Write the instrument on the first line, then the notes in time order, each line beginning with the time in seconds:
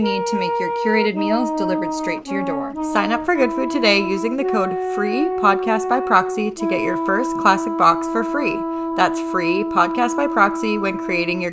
saxophone
0.00 A#4
1.11 D#4
2.22 C#4
2.72 D#4
3.29 E4
4.36 F#4
6.53 E4